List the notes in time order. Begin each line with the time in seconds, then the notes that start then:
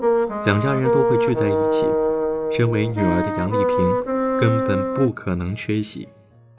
0.00 A#3
0.28 G#3
0.82 A#3
1.32 D#3
2.95 D#4
3.49 B3
4.05 C4